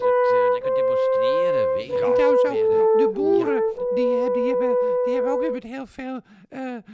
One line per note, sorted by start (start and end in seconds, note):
0.00 0.61 B4
0.61 1.86 C5
1.89 2.51 B4
2.51 3.13 A4
3.13 3.43 G4
3.43 3.74 A4
3.77 5.64 B4